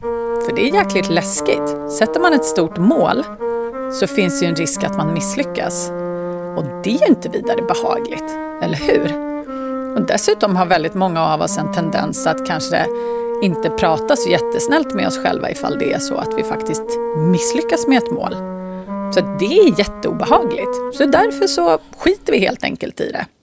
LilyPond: \new Staff \with { instrumentName = "bassoon" } { \time 4/4 \tempo 4 = 89 ais4 g4 d4 dis4 | gis4 ais8 c'8 cis'4 g4 | f2. ais4 | dis'4 d'4 c'4 gis4~ |
gis4 g4 c'4 ais4 | a4 ais4 c'4 cis'4 | a4 ais2 fis4 | g4 gis4 ais8 b8 cis'4 | }